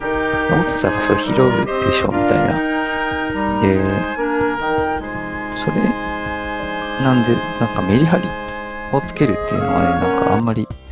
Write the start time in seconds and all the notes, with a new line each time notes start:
0.00 D#3 D#4 G4 A#4
0.81 G#3 G#4 C5
1.25 G3 A#4
1.47 F4
1.64 C4 G4 C5 D#5
2.09 D4 F4 A#4 F5
2.48 D#4 G5
3.32 G3 A#5
3.72 G#3 C5 G#5
4.16 A#3 D4 A#4
4.57 D#3 D#4 G5
4.98 G#3 C5 G#5
9.15 G#4 D#5
9.58 C#4 C#5 F5
9.99 A#3 C#4 F#5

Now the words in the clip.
落ちたらそれ拾うでしょみたいな。で、それ、なんで、なんかメリハリをつけるっていうのがね、なんかあんまり